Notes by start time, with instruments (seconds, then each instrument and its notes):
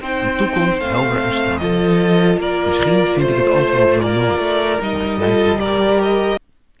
0.00 cello C4, viola D#4, violin C5 G5
0.80 cello A3, viola C4, violin F5
1.58 cello F3, viola F4, violin A4 D#5
2.37 cello A#3, violin A#4 D5
3.18 cello A3, violin C5
3.99 cello A#3, violin A#4 D5
4.38 cello A3
4.79 cello G3, viola D#4, violin D#5
5.18 viola F4, violin A4
5.58 viola G4, violin A#4 D5
6.02 violin D#5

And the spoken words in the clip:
Een toekomst helder en stralend. Misschien vind ik het antwoord wel nooit, maar ik blijf doorgaan.